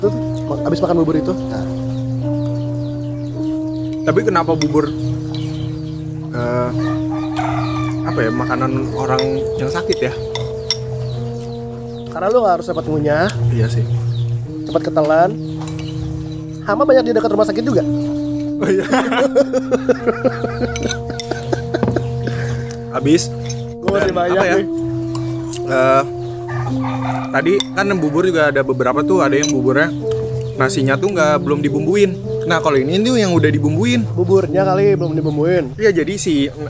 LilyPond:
\new Staff \with { instrumentName = "tuba" } { \time 4/4 \tempo 4 = 54 dis'8 d'8 c'4 d'4 dis'4 | dis2 dis'2 | a2 ais2 | ais,4 dis2 dis'4 |
d'4 c'4 ais2~ | ais2 e'4 f'4 | c'4 cis'4 d'4 a8 g8 | f8 g8 a4 a,4 d4 | }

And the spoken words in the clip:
itu tuh abis makan bubur itu nah, Tapi kenapa bubur eh apa ya makanan orang yang sakit ya? karena lu gak harus cepat ngunyah Iya sih. cepat ketelan hama banyak di dekat rumah sakit juga Oh iya. Habis gue masih banyak ya? nih eh, tadi kan bubur juga ada beberapa tuh ada yang buburnya nasinya tuh nggak belum dibumbuin. Nah kalau ini tuh yang udah dibumbuin. buburnya kali belum dibumbuin Iya jadi si